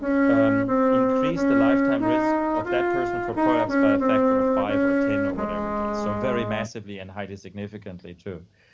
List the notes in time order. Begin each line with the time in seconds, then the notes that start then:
0.00 C#4
0.66 C4
1.34 C#4
1.99 D#4
2.65 F4
3.35 D#4
3.68 C#4
3.99 C4
4.67 C#4
5.36 G#3